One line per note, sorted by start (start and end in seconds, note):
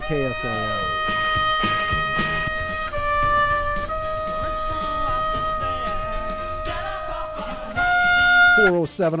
0.00 2.91 D#5
2.91 3.88 D5
3.88 7.75 D#5
7.75 8.70 F5